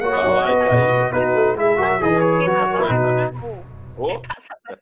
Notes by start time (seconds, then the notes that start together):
0.00 A#3 F#4 C#5 F#5
0.25 F#3
0.45 B3 B4 D#5
0.70 B2
1.11 B3 D#4 F#4 B4
1.34 A3
1.55 G#3 E4 G#4 E5
1.76 F#3 F#4 A#4
2.00 E3 G#4 B4 D#5
2.20 C#5
2.45 F#3 F#4
2.70 A#4
2.78 E4
2.87 B2 D#4 F#4 B4